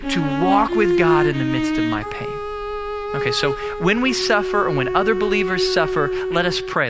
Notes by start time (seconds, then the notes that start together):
0.02 C#4
0.68 F4
1.32 D#4
2.01 G#4
4.04 F#4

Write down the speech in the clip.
to walk with God in the midst of my pain. Okay, so when we suffer or when other believers suffer, let us pray.